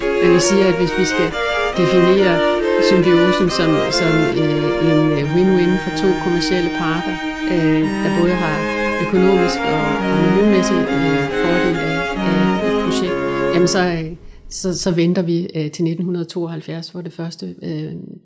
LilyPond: <<
  \new Staff \with { instrumentName = "violin" } { \time 4/4 \tempo 4 = 138 cis''2 fis''4 f''4 | dis''4 d''4 c''4 d''4 | dis''4 f''4 d''2 | g''1~ |
g''2 ais''4 gis''4~ | gis''4 f''2 dis''4~ | dis''4 f''4 fis''4 f''4 | dis''2 cis''2 | }
  \new Staff \with { instrumentName = "violin" } { \time 4/4 gis'4 ais'4. c''8 d''4 | c''4 ais'4 a'4 b'4 | c''2 ais'2~ | ais'1~ |
ais'2. c''4~ | c''4 gis'4 ais'2 | gis'1 | ais'4 gis'8 fis'8 f'2 | }
  \new Staff \with { instrumentName = "viola" } { \time 4/4 f'2 fis'8 gis'8 ais'8 gis'8 | fis'4 f'2. | g'4 f'2. | dis'1~ |
dis'1~ | dis'4 cis'2. | c'4 cis'4 dis'4 cis'4~ | cis'4 c'4 gis2 | }
  \new Staff \with { instrumentName = "cello" } { \time 4/4 cis'8 c'8 ais4 dis'4 ais4 | c'4 d'4 dis'4 d'4 | c'8 ais8 a4 ais2 | dis1 |
dis'2 g4 gis4~ | gis4 cis'8 c'8 ais8 gis8 fis4 | gis4 cis4 c'4 cis'4 | fis4 gis4 cis2 | }
>>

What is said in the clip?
Men vi siger, at hvis vi skal definere symbiosen som, som øh, en win-win for to kommercielle parter, øh, der både har økonomisk og, og miljømæssig øh, fordel af, af et projekt, jamen så, så, så venter vi øh, til 1972, hvor det første øh,